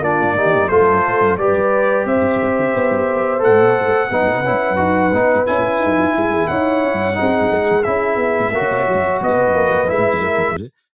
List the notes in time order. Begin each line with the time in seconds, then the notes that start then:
0.00 A#3 D4 F4 D5
0.36 D#4 G4
0.68 A3 F4 A4 C5
1.37 G3 G4 B4 D5
2.05 C4 C5 E5
2.74 B3
3.39 A3 A4 F#5
4.10 B3 D#4 B4
4.43 C#4 E4
4.76 D#4 F#4
5.12 B3 D#4
5.46 C#4 E4 G#5
5.79 D#4
6.12 E4
6.18 G#4
6.47 D#4 C#5 F#5
6.83 C#4
7.14 C4 D#4 G#4
7.51 G#3
7.83 C#4 E4 E5
8.16 B3
8.52 A#3 F#4 C#5
8.87 F#3
9.20 B3 B4 D#5
9.54 A#3
9.87 G#3 E4 E5
10.20 A#4